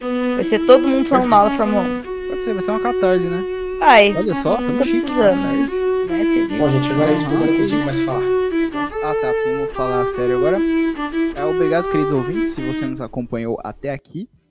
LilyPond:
\new Staff \with { instrumentName = "viola" } { \time 4/4 \tempo 4 = 148 b4 e'2 dis'8 cis'8 | b4 fis'2.~ | fis'2 dis'8 cis'8 b4 | e'8 d'8 cis'4 fis'4 e'4 |
d'2 e'4 d'8 e'8 | fis'4 e'8 d'8 a'2 | g'4 fis'4 e'4 d'8 e'8 | fis'4 g'4 fis'8 e'8 dis'4 | }